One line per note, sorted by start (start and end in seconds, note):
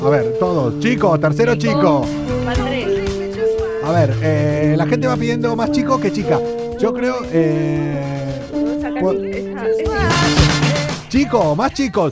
0.00 0.56 A3
0.56 1.69 D3
1.72 2.25 D4
2.25 2.82 B3
2.84 3.36 G3
3.36 3.93 A3
3.93 4.49 A2
4.52 5.63 D3
5.63 6.20 D4
6.23 6.78 A#3
6.78 7.34 B3
7.34 7.90 E4
7.92 8.48 C#4
8.52 9.05 D4
9.05 9.61 G3
9.61 10.18 A3
10.20 10.76 D3